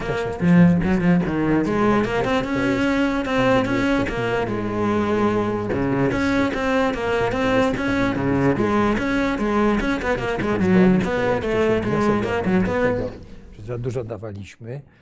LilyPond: \new Staff \with { instrumentName = "cello" } { \time 4/4 \tempo 4 = 147 ais4 f4 fis8 f8 dis4 | gis4 ais8 c'8 cis'2 | c'4 cis'4 ais4 gis4~ | gis2 cis4 cis'4 |
c'4 ais4 c'4 cis'4 | cis4 gis4 cis'4 gis4 | cis'8 b8 ais8 gis8 fis4 b4 | a4 gis4 ais8 fis8 b4 | }